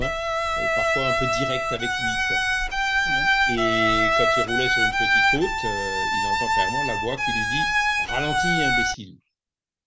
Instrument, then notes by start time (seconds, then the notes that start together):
violin
0.01 E5
1.79 F#5
2.71 G5
3.57 E5
4.48 F#5
4.92 G5
5.41 A5
7.16 G#5
8.08 F#5